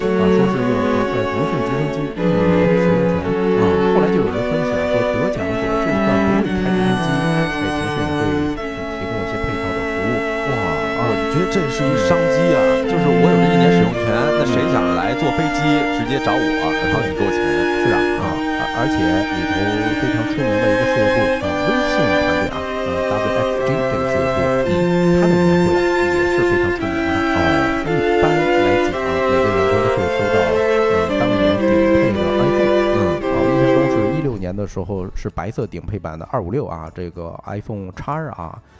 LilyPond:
<<
  \new Staff \with { instrumentName = "violin" } { \time 4/4 \tempo 4 = 56 cis''2 b'4 a'4 | d''4 e''4 fis''2 | e''1 | f''4 d''8 dis''8 f''4 g''4 |
gis''4 g''2 gis''4 | g''4 dis''4 e''4 a''4~ | a''4 g''4 f''4 e''4 | f''8 e''8 d''8 c''8 d''4 c''4 | }
  \new Staff \with { instrumentName = "violin" } { \time 4/4 fis'2 gis'4 fis'4~ | fis'4 a'2.~ | a'2. c''4 | a'4 f'4 ais'2~ |
ais'2. c''4 | d''4 c''2.~ | c''4 e''4 a'8 b'8 c''4~ | c''2 b'4 g'4 | }
  \new Staff \with { instrumentName = "viola" } { \time 4/4 a8 b8 cis'4 d'8 cis'4. | b4 cis'4 d'2 | cis'2. c'4~ | c'4 ais8 c'8 d'4 dis'4 |
f'4 dis'2. | d'4 g'2 f'4~ | f'4 e'4 f'4 g'4 | a'4 d'8 e'8 f'4 e'4 | }
  \new Staff \with { instrumentName = "cello" } { \time 4/4 fis8 gis8 a4 f4 fis4 | b4 a8 g8 fis8 e8 d4 | a1 | f4 ais2 dis'4 |
d'4 dis'4 d'4 c'4 | b4 c'4 c4 f4 | f'4 cis'4 d'4 c'8 ais8 | a4 g2 c4 | }
>>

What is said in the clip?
啊，说是用腾呃腾讯直升机一年使用权。啊，后来就有人分析啊，说得奖者就算不会开直升机，哎，腾讯也会嗯提供一些配套的服务。哇，啊我觉得这是一嗯商机啊！就是我有这一年使用权，那谁嗯想来坐飞机直接找我，然后对你给我钱是啊，啊啊，而而且里头非常出名的一个事业部啊，微信团队啊，嗯，WXG 这个事业部，嗯，他的年会啊也是非常出名的哦啊一般来讲，每个员工都会收到嗯当年顶配的 iPhone 嗯，哦，印象中是一六年的时候是白色顶配版的二五六啊，这个 iPhone 叉啊